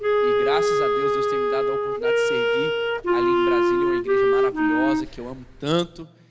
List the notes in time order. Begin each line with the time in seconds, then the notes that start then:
0.00 G#4
2.00 A#4
3.04 F4
4.04 G4
4.52 D#4